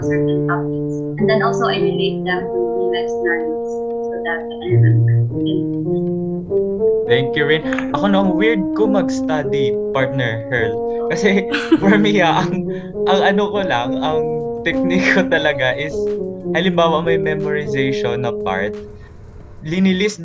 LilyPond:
\new Staff \with { instrumentName = "tuba" } { \time 4/4 \tempo 4 = 102 d2 g4 f4 | ais1 | ais,4 dis4 f4 g8 a8 | ais4 c'8 d'8 dis'4 c'4 |
gis4 cis'4 ais2 | dis4 f8 fis8 gis4 cis'8 c'8 | ais4 c'4 cis'4 gis8 fis8 | f4 g4 gis2 | }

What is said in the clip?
certain topics. And then also, I relate them to real life scenarios so that I can remember. Yun. Thank you, Rin. Ako no, ang weird ko mag-study, partner, Herl. Kasi for me, ah, ang, ang ano ko lang, ang technique ko talaga is, halimbawa may memorization na part, linilist